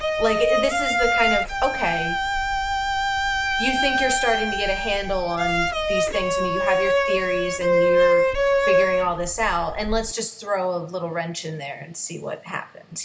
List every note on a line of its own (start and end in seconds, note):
0.00 0.70 D#5
0.70 1.44 F5
1.48 5.37 G5
5.37 5.72 F5
5.72 6.09 D#5
6.12 7.60 C#5
7.61 8.34 C5
8.34 9.08 C#5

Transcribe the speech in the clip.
like this is the kind of okay. You think you're starting to get a handle on these things, and you have your theories, and you're figuring all this out. And let's just throw a little wrench in there and see what happens.